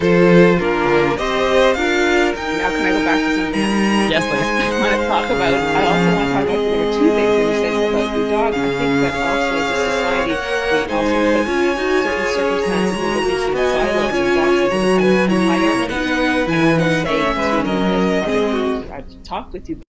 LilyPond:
<<
  \new Staff \with { instrumentName = "violin" } { \time 4/4 \tempo 4 = 102 c''4 ais'4 dis''4 f''4 | g''2 ais''4 gis''4 | fis''8 f''2~ f''8 dis''4~ | dis''2~ dis''8 f''4.~ |
f''4. fis''4 gis''4.~ | gis''4. ais''4. gis''4~ | gis''4 ais''8 gis''8 ais''4 fis''4 | gis''8 fis''8 e''4 dis''2 | }
  \new Staff \with { instrumentName = "violin" } { \time 4/4 a'4 f'4 c''4 ais'4~ | ais'2. c''4~ | c''4 gis'2.~ | gis'2.~ gis'8 cis''8~ |
cis''2~ cis''8 c''4 cis''8~ | cis''2~ cis''8 ais'8 dis''4 | cis''4. b'8 cis''4 b'4~ | b'4 cis''8 b'8 ais'4 gis'8 fis'8 | }
  \new Staff \with { instrumentName = "viola" } { \time 4/4 f'4 d'4 g'4 f'4 | dis'1~ | dis'4 cis'2 c'4~ | c'2~ c'8 cis'4 gis'8~ |
gis'4. ais'4 dis'4 f'8 | fis'8 gis'4. fis'2 | f'4 fis'4 e'4 dis'4 | e'8 dis'8 cis'2 c'4 | }
  \new Staff \with { instrumentName = "cello" } { \time 4/4 f4 ais4 c'4 d'4 | dis'2 g4 gis4~ | gis4 cis8 dis8 f8 cis8 gis4~ | gis2~ gis8 cis4 cis'8~ |
cis'8 c'4 ais4 gis4 cis'8 | dis'8 f'8 cis'8 fis8 gis8 ais8 b8 gis8 | cis'4 fis4. gis16 ais16 b4 | e4 a8 gis8 fis4 gis4 | }
>>